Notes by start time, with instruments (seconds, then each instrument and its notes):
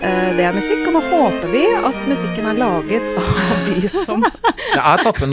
0.00 cello D4, viola F4, violin B4 G#5
0.27 violin A#4
0.48 viola D#4, cello D#4, violin F#5
0.95 cello A3, viola C4, violin C5 F5
1.24 violin D#5
1.41 cello A#3, viola F4, violin A#4 C#5
1.67 cello G#3
1.90 cello G3, viola A#3, violin D#5
2.12 cello F3
2.37 cello D#3, viola D#4, violin G#4
2.62 violin G4
2.83 cello G#3, violin G#4 C5
3.31 cello F3, viola C#4, violin C#5